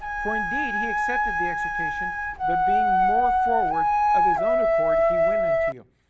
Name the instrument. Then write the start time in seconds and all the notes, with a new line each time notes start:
flute
0.00 G#5
2.37 F#5
3.70 G#5
4.37 E5